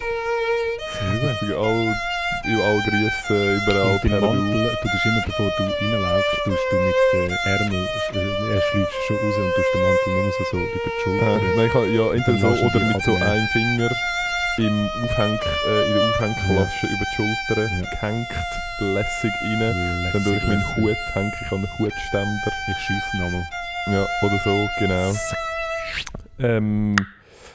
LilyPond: \new Staff \with { instrumentName = "violin" } { \time 4/4 \tempo 4 = 74 ais'4 dis''4 f''4 g''4 | f''4 dis''4 f''8 dis''8 d''4 | c''4 f''8 dis''8 d''4 c''4~ | c''4 ais'2 f''4 |
g''4 f''4 dis''4 d''4 | g''2 f''2~ | f''2. g''4~ | g''4 f''2 e''4 | }